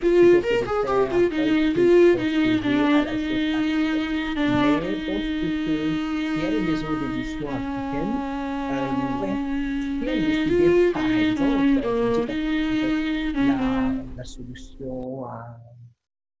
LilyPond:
\new Staff \with { instrumentName = "viola" } { \time 4/4 \tempo 4 = 137 f'4 ais'8 gis'8 g'8 f'8 dis'4 | f'4 dis'4 d'4 dis'4~ | dis'2 d'4 dis'4~ | dis'1~ |
dis'4 cis'2.~ | cis'2. dis'4 | f'4 dis'4 cis'4 ais4 | dis'2~ dis'8 cis'8 c'4 | }